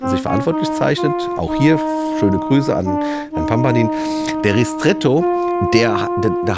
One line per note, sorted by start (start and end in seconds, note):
0.00 0.23 C4
0.23 0.46 C#4
0.48 0.93 D#4
0.93 1.40 F4
1.43 2.81 D#4
2.81 3.28 D4
3.28 5.15 D#4
5.15 6.55 F4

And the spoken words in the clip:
sich verantwortlich zeichnet. Auch hier schöne Grüße an Herrn Pampanin. Der Ristretto, der, da